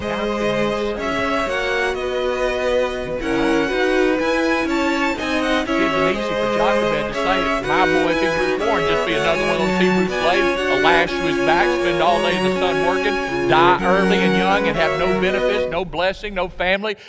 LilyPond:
<<
  \new Staff \with { instrumentName = "violin" } { \time 4/4 \tempo 4 = 122 dis''2 e''4 fis''4 | dis''2~ dis''8 fis''4.~ | fis''8 gis''4 a''4 gis''8 fis''8 e''8~ | e''8 dis''2 e''4 fis''8~ |
fis''8 gis''4 e''4 fis''8 gis''8 a''8~ | a''8 gis''4 fis''4 gis''4.~ | gis''8 ais''4 gis''2~ gis''8 | fis''2 e''4 dis''4 | }
  \new Staff \with { instrumentName = "violin" } { \time 4/4 c''2 cis''2 | b'2~ b'8 ais'4 b'8~ | b'4. cis''4 dis''4 cis''8~ | cis''8 c''2 cis''4 b'8~ |
b'4. cis''2~ cis''8~ | cis''8 d''8 cis''4 b'8 cis''4.~ | cis''2.~ cis''8 b'8 | ais'4. b'8 cis''8 ais'8 b'4 | }
  \new Staff \with { instrumentName = "viola" } { \time 4/4 gis'2. fis'4~ | fis'2~ fis'8 e'4 fis'8~ | fis'8 e'2 dis'4 e'8 | fis'8 gis'2. fis'8~ |
fis'8 e'8 fis'8 gis'4 fis'4.~ | fis'4 f'8 fis'4 f'4.~ | f'8 fis'2~ fis'8 f'4 | cis'2 fis'2 | }
  \new Staff \with { instrumentName = "cello" } { \time 4/4 gis2 cis'4 ais4 | b2~ b8 cis'4 dis'8~ | dis'8 e'4 cis'4 c'4 cis'8~ | cis'8 gis2 cis'4 dis'8~ |
dis'8 e'8 dis'8 cis'8 b8 a8 gis8 fis8~ | fis8 b8 cis'8 d'4 cis'4 b8 | ais8 gis8 fis8 cis'4. cis4 | fis4. gis8 ais8 fis8 b4 | }
>>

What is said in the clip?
How can you say that? Are you God? See, it'd been easy for Jochebed to say, My boy, if he was born, just be another one of those Hebrew slaves, a lash to his back, spend all day in the sun working, die early and young, and have no benefits, no blessing, no family.